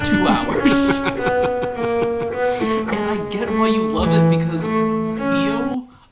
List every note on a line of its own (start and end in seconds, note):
0.00 0.55 D4
0.58 1.16 C#4
1.18 1.75 B3
1.75 2.32 A#3
2.33 2.59 B3
2.59 2.88 A3
2.90 3.48 G#3
3.49 4.04 A3
4.04 4.62 E3
4.62 5.18 A3
5.18 5.74 C#4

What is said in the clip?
two hours. and I get why you love it because Theo, There's that too.